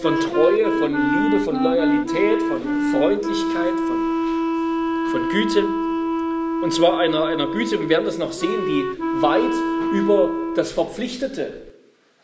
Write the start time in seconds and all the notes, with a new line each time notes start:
0.00 E4
0.29 F4
0.60 E4
0.89 D4
1.47 C4
1.75 D4
2.04 E4
2.61 D4
3.20 E4
8.37 F#4
8.97 E4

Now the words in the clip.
von Treue, von Liebe, von Loyalität, von Freundlichkeit, von, von Güte. Und zwar einer, einer Güte, wir werden das noch sehen, die weit über das Verpflichtete